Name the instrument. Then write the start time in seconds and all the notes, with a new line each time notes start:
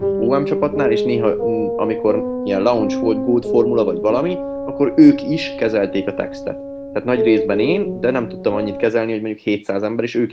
tuba
0.00 G3
0.71 G#3
1.39 A#3
2.06 B3
2.76 C4
3.42 G#3
4.09 C#4
7.14 A3
7.49 G#3
7.82 F#3
8.51 C#4